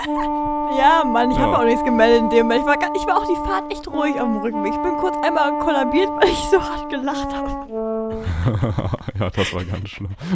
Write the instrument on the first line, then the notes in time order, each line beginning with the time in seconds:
saxophone
0.00 D4
3.85 C#4
4.48 D4
7.05 C#4
7.65 A3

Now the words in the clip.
Ja, Mann, ich habe Ja. auch nichts gemeldet in dem Moment. Ich war, ich war auch die Fahrt echt ruhig auf dem Rückweg. Ich bin kurz einmal kollabiert, weil ich so hart gelacht habe. ja, das war ganz schlimm.